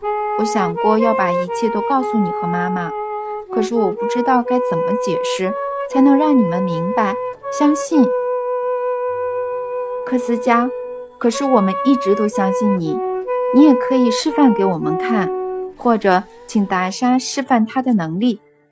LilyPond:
\new Staff \with { instrumentName = "saxophone" } { \time 4/4 \tempo 4 = 122 gis'4. ais'8 c''4 ais'4 | gis'2. fis'8 gis'8 | ais'4 b'2 cis''4 | b'2. cis''4 |
b'1~ | b'2. cis''4~ | cis''4 b'4 fis'4 b'4~ | b'4 ais'4 fis'2 | }